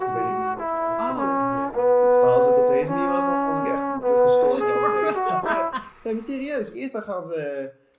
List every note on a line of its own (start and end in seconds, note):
0.00 0.57 F#4
0.58 1.16 E4
1.16 1.73 C#4
1.75 2.86 B3
2.86 4.01 C#4
4.01 4.58 B3
4.58 5.15 G#4
5.15 5.43 F#4
5.44 5.73 E4